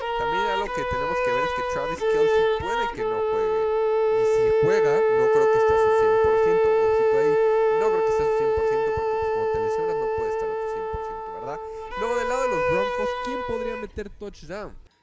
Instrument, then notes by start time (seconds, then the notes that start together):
violin
0.00 A#4
0.66 B4
2.00 A4
2.60 A#4
2.97 A4
11.90 B4